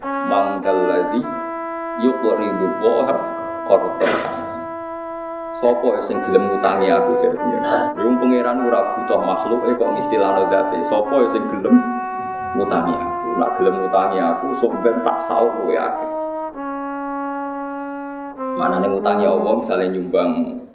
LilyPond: \new Staff \with { instrumentName = "trombone" } { \time 4/4 \tempo 4 = 98 cis'4 d'4 e'2~ | e'1~ | e'2 fis'4 b4 | d'4 e'4 fis'4 e'4 |
d'2 cis'4 fis'4~ | fis'4 f'4 fis'2 | e'2 dis'4 cis'4~ | cis'2 c'4 gis4 | }